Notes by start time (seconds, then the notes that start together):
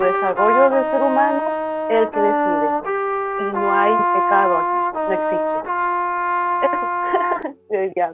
0.00 G4
0.36 F4
0.71 D#4
2.12 D4
2.85 G4
3.54 F4
4.93 D#4
5.65 F4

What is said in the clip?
desarrollo de ser humano, el que decide. Y no hay pecado aquí, no existe. Eso debería